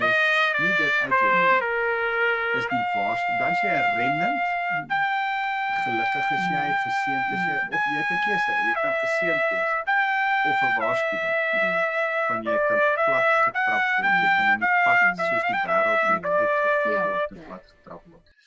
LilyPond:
\new Staff \with { instrumentName = "trumpet" } { \time 4/4 \tempo 4 = 111 dis''4 d''4 c''4 ais'4~ | ais'4 f''2.~ | f''4 g''2.~ | g''2~ g''16 gis''4.~ gis''16~ |
gis''16 e''2 g''4.~ g''16 | e''2. d''4 | e''4 fis''4 g''4 f''4 | e''8 f''16 g''16 e''4 d''2 | }